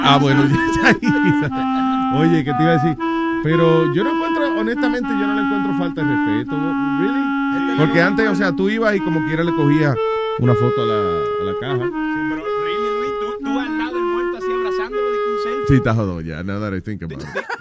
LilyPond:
\new Staff \with { instrumentName = "clarinet" } { \time 4/4 \tempo 4 = 121 c'8 d'8 e'4 d'4 c'4~ | c'4 b4 e'4 f'4 | e'4. d'8 cis'2 | d'4 cis'2.~ |
cis'2 dis'4 e'4 | a'4 gis'2~ gis'8 fis'16 f'16 | dis'4 gis'2 cis'8 dis'8 | f'4 fis'4 gis'2 | }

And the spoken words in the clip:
Ah, bueno, ya ahí quizá. Oye, ¿qué te iba a decir? Pero yo no encuentro, honestamente, yo no le encuentro falta de respeto. ¿Really? Sí. Porque antes, igual. o sea, tú ibas y como quiera le cogías una foto a la, a la caja. Sí, pero really, Luis, tú, tú al lado del muerto así abrazándolo de que un selfie. Sí, está jodón ya. Now that I think about it.